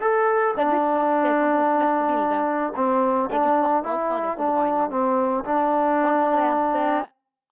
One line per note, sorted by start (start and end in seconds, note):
0.00 0.54 A4
0.57 2.73 D4
2.75 3.29 C4
3.30 3.83 D4
3.83 4.37 E4
4.38 4.90 D4
4.90 5.44 C4
5.44 7.04 D4